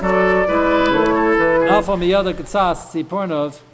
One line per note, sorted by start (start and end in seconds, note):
0.00 0.46 F#3
0.00 0.45 F#4
0.00 0.47 A4
0.00 0.91 D5
0.47 0.92 G#3
0.47 1.83 E4
0.47 1.14 B4
0.91 1.37 A3
0.91 1.36 C#5
1.14 1.59 A4
1.37 1.83 E3
1.37 1.82 B4
1.60 1.82 G#4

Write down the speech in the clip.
Shabura. Nafal miyada katsas, sipurnov.